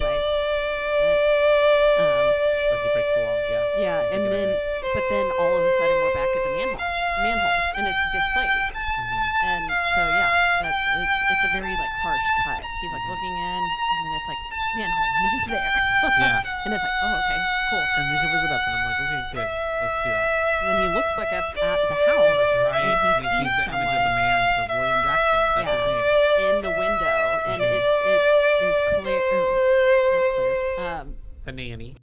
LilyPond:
\new Staff \with { instrumentName = "violin" } { \time 4/4 \tempo 4 = 62 d''1~ | d''4 c''2 f''4 | g''4 a''4 f''4 g''4 | a''4 ais''2 a''4 |
g''4 fis''2. | e''2~ e''16 d''4~ d''16 e''8 | f''16 g''16 f''4 e''4 d''4 e''8~ | e''8 d''4. c''2 | }